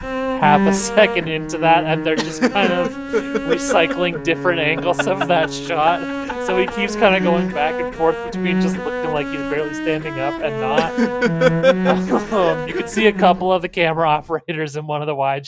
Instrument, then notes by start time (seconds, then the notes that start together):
cello
0.02 C4
0.41 G3
0.79 A#3
1.25 D#3
2.50 C4
2.91 C#4
4.14 C#3
5.86 C#4
6.28 B3
6.68 A#3
6.87 G#3
7.09 F#3
7.51 B3
7.93 A#3
8.32 F#3
8.77 B3
9.17 C#4
9.59 D#4
10.02 E4
10.41 A3
10.84 B3
11.25 E3
11.65 F#3
12.09 G#3
12.27 A#3
12.48 B3
12.71 A#3
12.94 G#3
13.14 F#3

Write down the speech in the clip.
half a second into that and they're just kind of recycling different angles of that shot. So he keeps kind of going back and forth between just looking like he's barely standing up and not. um, you can see a couple of the camera operators in one of the wide